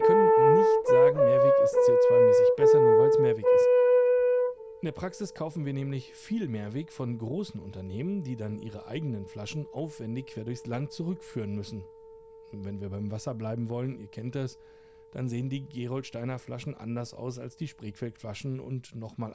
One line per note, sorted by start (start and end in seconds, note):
0.00 0.85 A4
0.85 1.14 B4
1.15 1.72 C#5
1.73 2.58 B4
2.58 3.42 A4
3.42 4.56 B4
4.56 18.27 A4